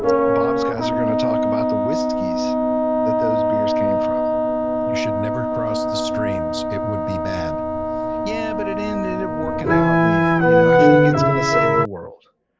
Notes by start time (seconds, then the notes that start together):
0.00 A#3 C#4 C#5 F#5
0.74 B3 D#4 B4
9.66 E3 E4 G#5
10.40 B3 F#5
10.77 D3
11.13 C#3 E4 E5
11.51 A#4